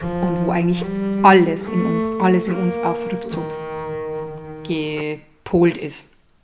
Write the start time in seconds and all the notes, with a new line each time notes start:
0.01 F3
0.82 G3
1.66 A3
2.51 A#3
3.32 D#3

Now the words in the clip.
und wo eigentlich alles in uns, alles in uns auf Rückzug gepolt ist.